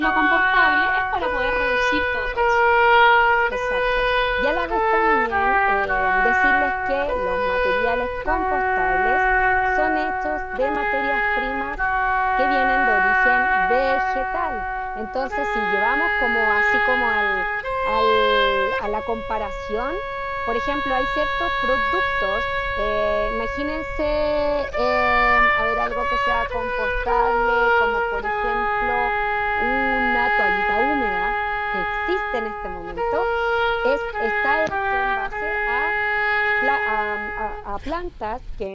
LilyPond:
\new Staff \with { instrumentName = "oboe" } { \time 4/4 \tempo 4 = 51 fis'4 b'4 ais'4 b'4 | a'8 g'8 fis'4 b'4 fis'4~ | fis'4 gis'4 fis'2~ | fis'4 gis'2 c''4 |
cis''1~ | cis''4 d''4 cis''8 b'8 ais'4 | gis'1 | ais'4 gis'8 g'8 gis'2 | }